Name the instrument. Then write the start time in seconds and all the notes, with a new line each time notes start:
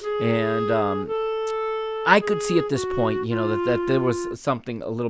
clarinet
0.00 G#4
1.06 A4
2.18 G#4
2.71 F#4
3.27 F4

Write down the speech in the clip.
and um, I could see at this point, you know, that, that there was something a little